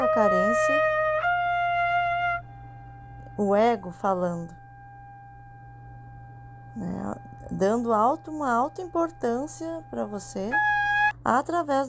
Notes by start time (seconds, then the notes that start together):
0.00 D#5
1.21 F5
2.41 G5
10.51 G#5